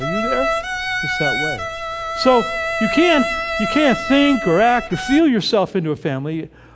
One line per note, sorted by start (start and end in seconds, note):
0.00 0.63 E5
0.63 1.57 F#5
1.58 4.89 E5
4.91 5.20 F#5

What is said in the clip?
Are you there? It's that way. So you can't, you can't think or act or feel yourself into a family.